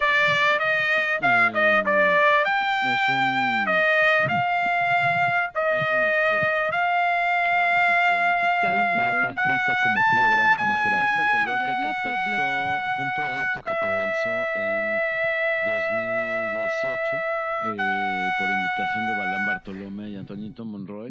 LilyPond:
\new Staff \with { instrumentName = "trumpet" } { \time 4/4 \tempo 4 = 98 d''4 dis''4 f''8 dis''8 d''4 | g''2 dis''4 f''4~ | f''4 dis''2 f''4~ | f''2.~ f''16 fis''8.~ |
fis''16 a''4 gis''4. fis''4~ fis''16~ | fis''2~ fis''16 e''4.~ e''16~ | e''1~ | e''4 fis''2. | }